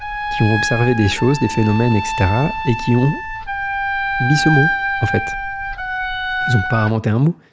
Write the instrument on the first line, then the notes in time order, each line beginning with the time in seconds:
oboe
0.00 G#5
1.16 A5
3.46 G5
5.77 F#5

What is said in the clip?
qui ont observé des choses, des phénomènes, etc., et qui ont mis ce mot, en fait. Ils n'ont pas inventé un mot,